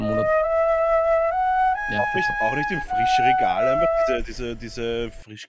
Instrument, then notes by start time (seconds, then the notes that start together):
flute
0.00 D#5
0.43 E5
1.31 F#5
1.74 G#5
2.87 F#5
3.54 E5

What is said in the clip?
Monaten. Ja, auch, nicht, auch nicht im Frischregal, einfach diese, diese, diese frisch